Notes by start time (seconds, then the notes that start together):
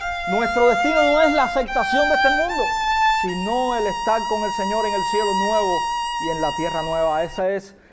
0.00 F5
1.67 G5
2.48 A5
3.28 A#5